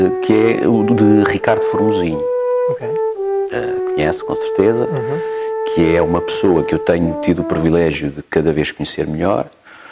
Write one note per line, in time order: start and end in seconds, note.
0.00 0.68 F#4
0.68 1.38 G4
1.39 2.08 A4
2.09 2.79 B4
2.80 3.15 A4
3.15 3.49 G4
3.49 4.18 F#4
4.19 6.98 A4
6.99 7.33 D4
7.33 7.65 E4